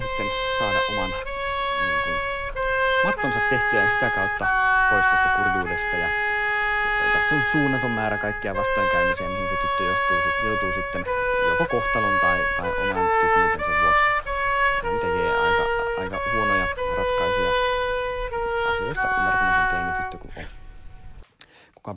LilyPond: \new Staff \with { instrumentName = "oboe" } { \time 4/4 \tempo 4 = 95 c''2 cis''2 | c''4 gis'2 fis'4~ | fis'4 gis'2.~ | gis'4. c''4 cis''4.~ |
cis''4. b'4 cis''4. | b'8 a'4 d''4 cis''4 ais'8~ | ais'4. cis''4 b'4.~ | b'4 ais'4 fis'2 | }